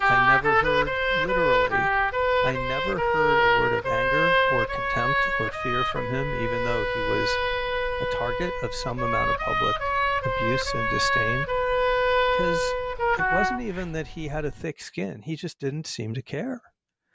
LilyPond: \new Staff \with { instrumentName = "oboe" } { \time 4/4 \tempo 4 = 141 g'4 a'8 b'8 c''4 b'4 | g'4 b'4 c''4 ais'4~ | ais'4 c''2 cis''4~ | cis''4 dis''4 b'2~ |
b'1~ | b'4 cis''4 dis''4 cis''4 | c''4 cis''2 b'4~ | b'2~ b'8 ais'8 fis'4 | }